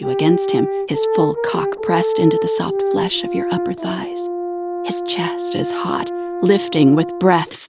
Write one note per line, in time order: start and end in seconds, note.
0.01 0.90 G4
0.92 1.35 A4
1.35 1.53 A#4
1.53 1.75 G4
1.77 2.65 A4
2.65 3.09 G4
3.10 3.77 F4
3.77 3.98 E4
3.98 7.53 F4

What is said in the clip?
you against him, his full cock pressed into the soft flesh of your upper thighs. His chest is hot, lifting with breaths